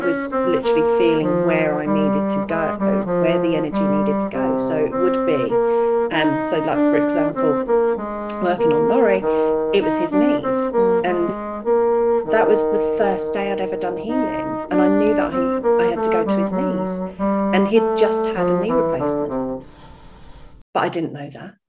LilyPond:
\new Staff \with { instrumentName = "bassoon" } { \time 4/4 \tempo 4 = 98 cis'8 c'8 ais4 f4 g4 | gis8 g8 f4 g4 c4 | c'4 ais4 dis'4 d'4 | c'8 ais8 gis4 ais4 dis4 |
dis'8 d'8 c'8 ais8 gis4 ais4 | dis2. dis'4 | d'4 c'8 ais8 a8 g8 fis4 | g4 a4 f8 e8 d8 c8 | }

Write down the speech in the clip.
was literally feeling where I needed to go, where the energy needed to go. So it would be, um, so like for example, working on Laurie, it was his knees. Mm. And that was the first day I'd ever done healing. And I knew that I, I had to go to his knees and he'd just had a knee replacement. But I didn't know that.